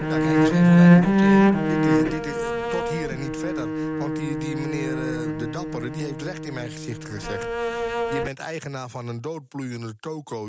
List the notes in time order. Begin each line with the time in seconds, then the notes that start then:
0.00 D#3
0.51 F3
1.04 G3
1.53 D#3
2.08 A#3
3.11 D#3
7.22 A#3